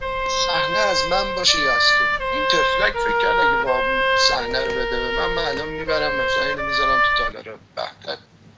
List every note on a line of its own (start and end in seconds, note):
0.00 1.46 C5
1.46 2.19 D5
2.19 2.92 C5
2.94 3.66 A#4
3.66 4.38 C5
4.38 5.84 A#4
5.87 6.57 C5
6.57 7.30 D5